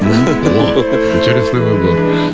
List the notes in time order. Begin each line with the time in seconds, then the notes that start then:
0.00 G#3 B3 E4 E5
0.42 D5
0.79 A3 C5
1.54 E3 G#3 B4
1.93 D4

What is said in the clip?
О, интересный выбор.